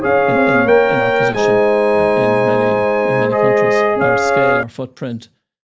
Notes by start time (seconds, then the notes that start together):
0.00 C#4 G#4 C#5 F5
0.34 C4
0.65 A#3 A#4 G5
1.33 G#3 D#4 C5 G#5
3.31 G#4 D#5
3.95 C#4 C#5 F5